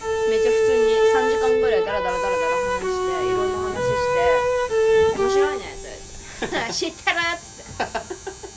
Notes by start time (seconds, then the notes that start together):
0.00 A4
1.87 B4
2.81 F#4
3.75 B4
4.69 A4
5.16 G4